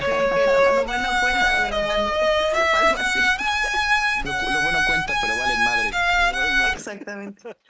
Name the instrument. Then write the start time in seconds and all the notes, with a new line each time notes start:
violin
0.00 C#5
0.87 F#5
1.71 D#5
2.53 E5
2.96 F#5
3.38 G#5
4.25 F#5
5.07 G#5
5.92 F5
6.32 F#5